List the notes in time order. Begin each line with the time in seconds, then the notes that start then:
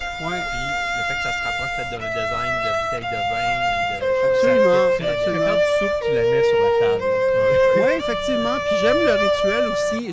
0.00 F5
2.00 E5
3.02 F5
4.00 C5
5.01 D5
6.00 A#4
7.00 C5
8.00 D5